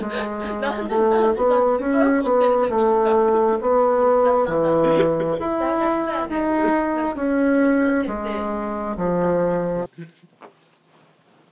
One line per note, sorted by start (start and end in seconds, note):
0.00 0.89 G#3
0.89 1.34 A3
1.36 1.79 B3
1.79 2.23 C#4
2.23 2.68 B3
2.69 3.59 A3
3.61 4.47 B3
4.47 5.36 E3
5.39 6.28 E4
6.29 7.15 D#4
7.15 8.05 C#4
8.06 8.96 G#3
8.96 9.86 F3